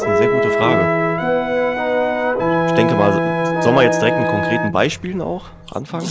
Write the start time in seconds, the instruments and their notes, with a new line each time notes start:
0.00 tuba G#3, trombone E4, horn G#4, trumpet E5
0.61 tuba E3
1.18 tuba B3, horn B4, trumpet F#5
1.76 trombone D#4
2.37 tuba E3, trombone E4, trumpet G#5
3.54 trombone D#4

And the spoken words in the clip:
ist eine sehr gute Frage. Ich denke mal, soll man jetzt direkt mit konkreten Beispielen auch anfangen?